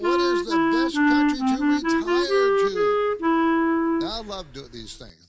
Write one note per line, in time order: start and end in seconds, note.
0.00 0.45 F4
0.47 0.91 E4
0.91 1.36 D4
1.36 1.57 C4
1.57 1.80 D4
1.81 2.03 E4
2.03 2.26 F4
2.27 2.71 G4
2.71 3.17 G#4
3.19 4.09 E4